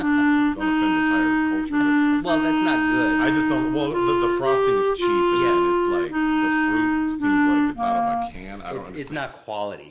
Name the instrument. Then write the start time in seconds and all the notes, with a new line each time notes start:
clarinet
0.00 D4
0.57 D#4
1.68 D4
2.23 D#4
3.90 F4
4.42 G4
4.98 F4
6.09 D#4
7.18 D4
7.75 A#3